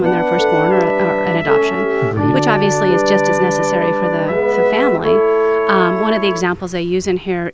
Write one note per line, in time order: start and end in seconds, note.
0.00 0.36 B3
0.00 1.44 D4
0.00 1.43 B4
0.00 0.71 F#5
0.36 0.72 A3
0.71 1.43 G3
0.71 2.14 E5
1.44 2.16 A3
1.44 2.16 C#4
1.44 1.81 A4
1.81 2.16 G4
2.16 2.86 D3
2.16 4.32 D4
2.16 2.87 F#4
2.16 4.27 D5
2.86 4.29 G3
2.86 5.00 B4
4.27 5.01 G#3
4.27 5.02 B3
4.27 4.99 E5
5.00 6.46 A3
5.00 6.45 E4
5.00 6.43 A4
5.00 6.45 C#5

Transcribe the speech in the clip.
when they're first born or, or an adoption, Agreed. which obviously is just as necessary for the, the family. Um, one of the examples I use in here